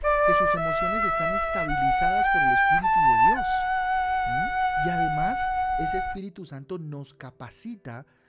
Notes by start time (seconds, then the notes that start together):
0.02 D5
0.56 E5
1.68 F#5
2.24 G5
2.82 A5
3.35 F#5